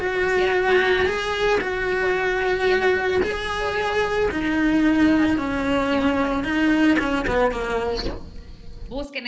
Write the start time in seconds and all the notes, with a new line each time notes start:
0.00 F#4
1.05 G#4
1.60 F#4
3.22 G#4
4.31 D#4
5.37 C#4
6.44 D#4
6.99 C#4
7.27 B3
7.51 A#3